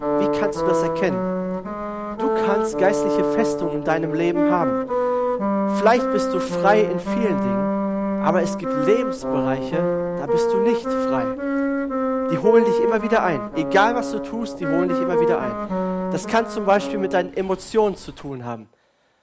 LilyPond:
\new Staff \with { instrumentName = "bassoon" } { \time 4/4 \tempo 4 = 111 d4 e4 fis4 gis4 | a4 d2. | d'8 c'8 b4 g4 c'4 | f4 g2. |
c'4 c4 f4 ais4 | c'4 cis'4 c'4 ais4 | gis4 cis2 cis'8 c'8 | ais8 gis8 fis4 gis4 cis4 | }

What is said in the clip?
Wie kannst du das erkennen? Du kannst geistliche Festungen in deinem Leben haben. Vielleicht bist du frei in vielen Dingen, aber es gibt Lebensbereiche, da bist du nicht frei. Die holen dich immer wieder ein. Egal was du tust, die holen dich immer wieder ein. Das kann zum Beispiel mit deinen Emotionen zu tun haben.